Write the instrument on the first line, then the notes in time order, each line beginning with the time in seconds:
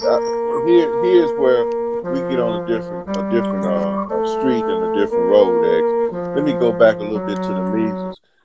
bassoon
0.00 A#3
2.02 F3
3.06 G3
4.07 A3
5.09 A#3
6.11 F3
7.12 F#3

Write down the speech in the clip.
uh, here here's where we get on a different a different uh, uh, street and a different road. X. Let me go back a little bit to the measles.